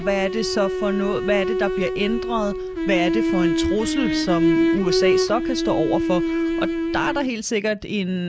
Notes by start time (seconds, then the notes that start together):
0.00 F#4
2.76 E4
3.79 D#4
4.27 E4
4.77 F#4
5.28 E4